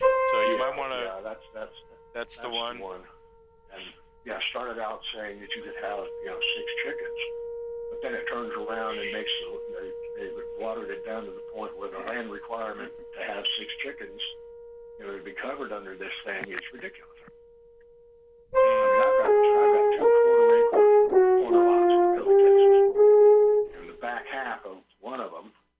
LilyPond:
\new Staff \with { instrumentName = "horn" } { \time 4/4 \tempo 4 = 81 c''4 ais'2.~ | ais'1~ | ais'1~ | ais'1~ |
ais'1~ | ais'1~ | ais'4 c''4 gis'4 ais'4 | gis'8 fis'8 f'4 g'4 gis'4 | }